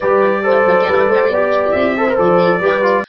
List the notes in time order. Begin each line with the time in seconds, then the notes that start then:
0.00 G3 G4 B4 D5
0.43 A4 C5
0.65 F#3
0.87 G3 B4
1.09 A3 C5
1.30 B3 G4 D5
1.71 C4 E5
1.96 A4 C5
2.09 A#4
2.16 F3 A4 D5
2.60 G3 G4 B4
2.82 F4